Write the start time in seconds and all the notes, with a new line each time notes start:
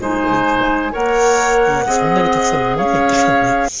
0.00 G#3 D#4 C5 G#5
0.91 A#3 A#4 C#5 F#5
1.86 C4 G#4 D#5
2.76 C#4 C#5 F5